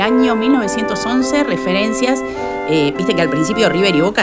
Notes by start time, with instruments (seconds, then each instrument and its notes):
0.00 tuba A3, trombone E4, horn A4, trumpet C5
0.60 tuba B3, trombone D4, horn G4, trumpet D5
1.20 trombone C4, tuba C4, trumpet E5
2.33 tuba B3, trombone D4, trumpet F5
2.93 tuba C4, trombone C4, trumpet E5
3.51 tuba F3, horn A4, trumpet F5